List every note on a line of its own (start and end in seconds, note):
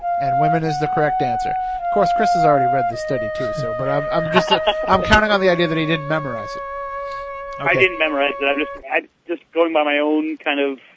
0.00 0.59 F5
0.60 1.78 F#5
1.78 2.91 F5
2.91 5.26 D#5
5.26 8.79 C#5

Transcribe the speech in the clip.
And women is the correct answer. Of course, Chris has already read this study too, so, but I'm, I'm just, I'm counting on the idea that he didn't memorize it. I didn't memorize it. I'm just I just going by my own kind of